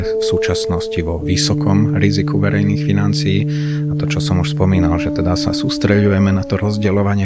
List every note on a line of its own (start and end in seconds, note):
0.00 1.18 A3
1.18 4.71 D3
4.73 5.89 D4
5.89 7.04 C#4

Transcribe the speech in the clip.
v súčasnosti vo vysokom riziku verejných financií a to, čo som už spomínal, že teda sa sústreďujeme na to rozdeľovanie